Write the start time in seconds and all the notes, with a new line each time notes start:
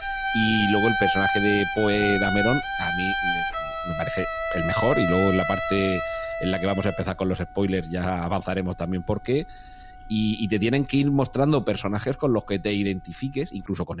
0.00 G5
1.75 F#5
2.63 G5
3.53 E5
7.06 F#5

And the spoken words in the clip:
Y luego el personaje de Poe Dameron, a mí me, me parece el mejor, y luego en la parte en la que vamos a empezar con los spoilers ya avanzaremos también por qué. Y, y te tienen que ir mostrando personajes con los que te identifiques, incluso con